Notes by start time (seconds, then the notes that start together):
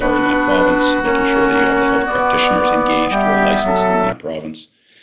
0.00 B3 D4 F#4 B4
1.03 A#3 C#4 C#5
2.04 B3 D5
3.10 G3 G4 E5
3.62 F#3 A4